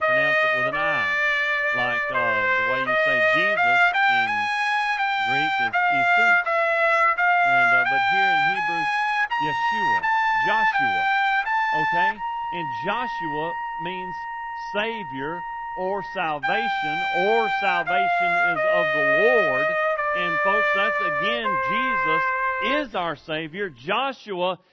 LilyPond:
\new Staff \with { instrumentName = "trumpet" } { \time 4/4 \tempo 4 = 84 dis''4 d''2 c''4 | dis''4 f''8 g''8 gis''4 g''4 | f''4 e''4 f''4 g''4 | gis''4 ais''4 a''4 g''4 |
a''4 ais''2.~ | ais''2. g''4~ | g''4 f''4 dis''2 | d''2 c''2 | }